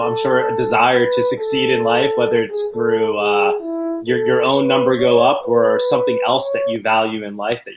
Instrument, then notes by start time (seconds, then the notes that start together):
horn
0.00 A4
0.92 B4
1.37 A4
2.49 G#4
2.73 A4
3.17 G#4
3.59 E4
4.07 A4
4.52 B4
4.95 C#5
5.41 B4
6.35 C#5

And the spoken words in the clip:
I'm sure, a desire to succeed in life, whether it's through uh, your, your own number go up or something else that you value in life that